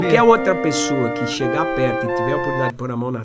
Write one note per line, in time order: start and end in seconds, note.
0.00 0.35 A#3
0.00 1.36 A#4
0.00 1.37 D5
0.00 1.38 F5
0.35 0.69 C4
0.70 1.38 D4
1.38 2.03 E4
1.38 2.04 G4
1.38 2.70 C5
1.38 2.06 G5
2.03 2.70 F4
2.03 2.70 A5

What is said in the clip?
Qualquer outra pessoa que chegar perto e tiver a oportunidade de pôr a mão na